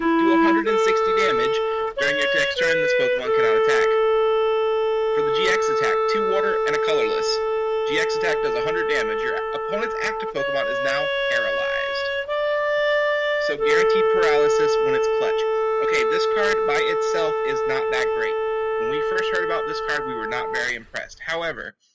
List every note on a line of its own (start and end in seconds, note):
0.00 0.63 E4
0.63 1.92 A4
1.96 2.56 C#5
2.56 3.21 B4
3.23 10.33 A4
10.35 12.27 C#5
12.27 13.56 D5
13.57 20.67 A4